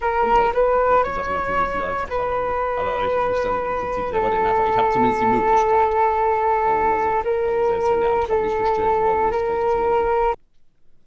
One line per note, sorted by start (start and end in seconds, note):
0.00 0.52 A#4
0.53 1.03 B4
1.03 2.06 C#5
2.09 4.12 B4
4.12 7.23 A4
7.24 8.27 A#4
8.28 9.31 A4
9.31 10.34 A#4